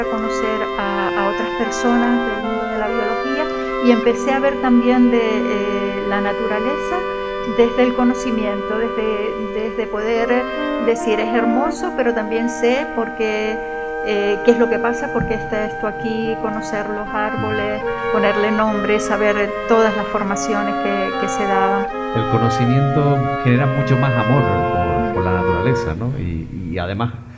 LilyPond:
<<
  \new Staff \with { instrumentName = "flute" } { \time 4/4 \tempo 4 = 74 e''4 a''4 g''4 f''4 | e''4 d''2.~ | d''1~ | d''8 dis''4 f''4 g''4.~ |
g''1~ | g''2. dis''4~ | dis''4 f''4 g''4 gis''8 g''8 | f''4 dis''4 f''4 cis''4 | }
  \new Staff \with { instrumentName = "oboe" } { \time 4/4 c''2.~ c''8 d''8~ | d''8 c''8 b'2.~ | b'1~ | b'8 c''4 ais'2~ ais'8~ |
ais'1~ | ais'4 c''4 cis''4 dis''8 cis''8 | c''4 cis''2 dis''4~ | dis''8 cis''8 c''2 ais'4 | }
  \new Staff \with { instrumentName = "clarinet" } { \time 4/4 g'4 f'4 g'4 a'8 g'8~ | g'1~ | g'1~ | g'4. f'4 dis'4.~ |
dis'1~ | dis'2 ais'4 gis'4~ | gis'2 ais'4 gis'4~ | gis'2 f'2 | }
  \new Staff \with { instrumentName = "bassoon" } { \time 4/4 c'4 f'4 e'4 a8 b8 | c'4 g2.~ | g1~ | g8 c'8 d'8 dis'8 d'8 dis'4.~ |
dis'8 dis2.~ dis8 | dis'4 c'4 ais4 c'4 | gis4 cis'4 c'8 ais8 c'4 | cis'4 gis4 a4 ais4 | }
>>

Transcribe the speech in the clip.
a conocer a, otras personas del mundo de la biología y empecé a ver también de eh, la naturaleza desde el conocimiento, desde, desde poder decir es hermoso, pero también sé por qué, eh, qué es lo que pasa, por qué está esto aquí, conocer los árboles, ponerle nombre, saber todas las formaciones que, que se daban. El conocimiento genera mucho más amor por, por la naturaleza, ¿no? Y, y además